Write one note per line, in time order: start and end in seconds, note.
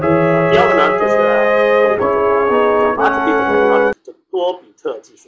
0.00 0.51 E3
0.00 1.97 G#4
0.00 0.98 C#5
0.00 0.99 E5
0.51 1.00 F#3
0.99 1.99 G#3
0.99 1.96 C5
0.99 1.97 D#5
1.96 2.49 C#4
1.96 2.47 E4
1.96 2.94 G#4
1.96 2.98 C#5
2.48 2.96 B3
2.48 2.96 D#4
2.95 3.45 A3
2.95 3.93 C#4
2.95 3.44 A4
2.95 3.93 F#5
3.45 3.93 G#3
3.45 3.93 B4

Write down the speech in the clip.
呃，第二个呢就是 通过这个叫 multi-bit technology，就多比特技术。